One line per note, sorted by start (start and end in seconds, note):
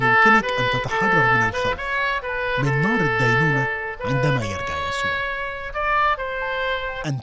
0.00 0.42 A4
0.42 0.86 B4
0.89 1.53 A4
1.53 1.75 B4
1.77 2.21 C#5
2.22 2.65 B4
2.65 3.97 A4
3.99 4.40 B4
4.40 5.73 C#5
5.73 6.17 D5
6.17 7.05 C5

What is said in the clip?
يمكنك أن تتحرر من الخوف من نار الدينونة عندما يرجع يسوع. أن